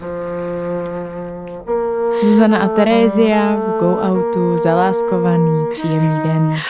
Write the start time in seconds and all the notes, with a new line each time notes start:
0.00 F3
1.66 A#3
2.46 A3
2.88 G3
3.29 A3
4.12 A#3
5.76 D#4